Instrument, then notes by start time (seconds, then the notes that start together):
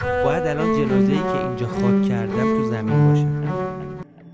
double bass
0.01 B3
0.58 A3
0.87 G3
1.15 F#3
1.74 G3
2.32 A3
2.88 D3
3.46 F#3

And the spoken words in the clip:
باید الان جنازه ای که اینجا خاک کردم تو زمین باشه.